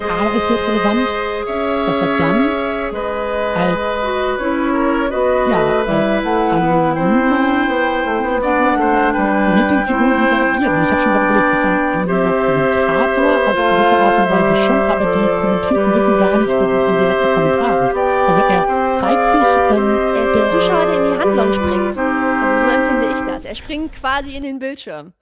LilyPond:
<<
  \new Staff \with { instrumentName = "flute" } { \time 4/4 \tempo 4 = 82 dis''2 e''2 | dis''2 cis''4 dis''4 | e''8 fis''4 g''2 fis''8~ | fis''8 g''2.~ g''8~ |
g''8 e''2 f''4 e''8~ | e''8 d''2 e''4. | f''8 g''4. f''4 dis''8 d''8~ | d''2 c''2 | }
  \new Staff \with { instrumentName = "oboe" } { \time 4/4 c''2 cis''2 | b'2~ b'8 ais'8 b'4~ | b'4. c''2 d''8 | c''8 b'4 c''4 d''4.~ |
d''8 c''2.~ c''8~ | c''4. b'4 c''4.~ | c''8 d''4 c''8 d''4 c''4~ | c''4 b'4 g'2 | }
  \new Staff \with { instrumentName = "clarinet" } { \time 4/4 gis'1~ | gis'4. fis'8 e'4 fis'4 | e'2.~ e'8 d'8~ | d'4. e'4 d'4.~ |
d'8 g'2 f'4 g'8~ | g'8 a'4 g'2~ g'8~ | g'2 gis'8 g'4. | gis'4 g'8 f'8 dis'2 | }
  \new Staff \with { instrumentName = "bassoon" } { \time 4/4 gis2 cis'2 | gis2 cis'4 b8 a8 | g8 a8 b8 c'4 b8 a16 b8. | a8 g4 c'4 b4.~ |
b8 c'4. b8 a4 g8~ | g8 f4 g4 c4 c'8~ | c'8 b4 c'4 b8 c'4 | f4 g4 c'2 | }
>>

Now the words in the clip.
Aber es wird relevant, dass er dann als ja, als anonymer mit den Figuren interagiert, ne? Mit den Figuren interagiert. Und ich habe schon gerade überlegt, ist er ein anonymer Kommentator? Auf gewisse Art und Weise schon, aber die Kommentierten wissen gar nicht, dass es ein direkter Kommentar ist. Also er zeigt sich. Ähm, er ist der, der Zuschauer, der in die Handlung springt. Also so empfinde ich das. Er springt quasi in den Bildschirm.